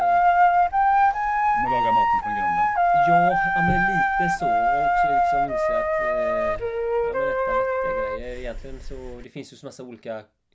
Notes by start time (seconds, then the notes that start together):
0.00 F5
0.71 G5
1.13 G#5
1.66 A#5
2.21 G#5
2.76 F5
3.29 G5
4.39 F5
5.47 D#5
6.59 A#4
7.13 C5